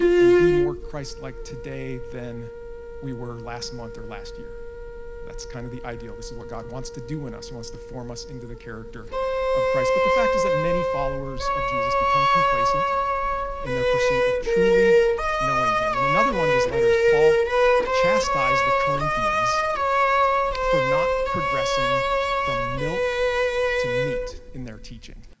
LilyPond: \new Staff \with { instrumentName = "viola" } { \time 4/4 \tempo 4 = 79 f'4 ais'2.~ | ais'1~ | ais'1 | c''2. cis''4~ |
cis''2 b'4 ais'4 | dis''4 cis''8 b'8 ais'4 b'8 c''8 | cis''4 dis''4 cis''4 c''4 | cis''2 b'2 | }